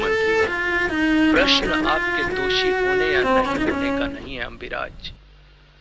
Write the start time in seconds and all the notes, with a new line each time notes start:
0.00 A4
0.47 F4
0.89 D#4
1.39 C#4
1.66 D#4
1.84 F4
2.31 F#4
3.22 C4
3.45 C#4
3.57 D#4
3.70 C#4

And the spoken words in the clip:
मंत्रीवर। प्रश्न आपके दोषी होने या नहीं होने का नहीं है अंबिराज।